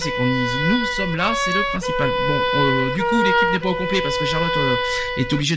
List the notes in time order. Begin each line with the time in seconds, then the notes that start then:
0.00 B4
1.18 C#5
1.81 B4
2.98 A#4
3.61 B4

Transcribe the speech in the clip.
c'est qu'on y, nous sommes là, c'est le principal. Bon, euh, du coup, l'équipe n'est pas au complet parce que Charlotte est obligée